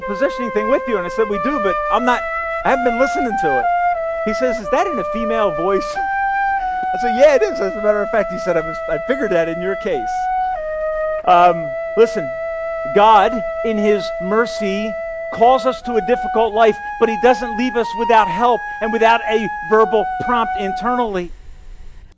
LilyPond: \new Staff \with { instrumentName = "flute" } { \time 4/4 \tempo 4 = 91 c''2 d''4 e''4 | f''4 g''8 f''8 e''4 d''4~ | d''4 g''4 fis''4 e''4~ | e''2. fis''4 |
dis''4 e''2.~ | e''1 | fis''4 gis''2 ais''4 | gis''2 fis''2 | }